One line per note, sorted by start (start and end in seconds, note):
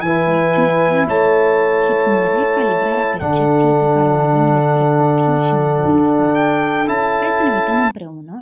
0.00 1.05 E3
0.00 3.19 E4
0.00 1.07 B4
0.00 1.05 G#5
1.07 3.19 A3
1.07 3.18 C#5
1.07 3.19 A5
3.19 5.84 D3
3.19 6.86 D4
3.19 7.91 A4
3.19 6.35 F#5
5.84 6.87 D4
6.35 6.87 G5
6.86 7.91 C#4
6.86 7.91 E4
6.86 7.91 A5